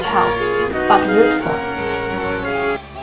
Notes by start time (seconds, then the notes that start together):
0.00 A#3 F4 A#4 C#5
0.38 G#4
0.71 B3 D#4 F#4 D#5
1.05 G#4 F5
1.39 A#3 C#4 A#4 F#5
1.78 G#3
2.11 F#3
2.44 G#4 F5